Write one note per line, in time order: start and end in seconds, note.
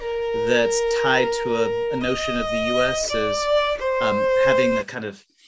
0.00 2.01 A#4
2.01 3.04 D#5
3.09 3.78 D5
3.79 4.82 C5